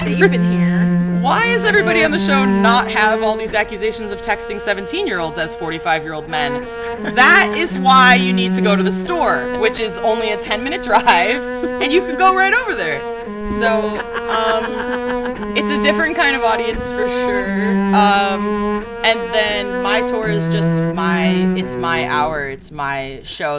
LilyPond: \new Staff \with { instrumentName = "cello" } { \time 4/4 \tempo 4 = 86 f2 ais8 a8 g4 | a4 ais2.~ | ais4 b8 ais8 gis4 fis4~ | fis4 b4 ais4 b4~ |
b2 ais4 gis4 | ais4 b4 gis4 ais4 | b4 g4 gis4 ais4 | b4 e4 fis4 b,4 | }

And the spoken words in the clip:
safe in here? why is everybody on the show not have all these accusations of texting 17 year olds as 45 year old men? That is why you need to go to the store, which is only a 10 minute drive, and you could go right over there. So, um, it's a different kind of audience for sure. Um, and then my tour is just my it's my hour, it's my show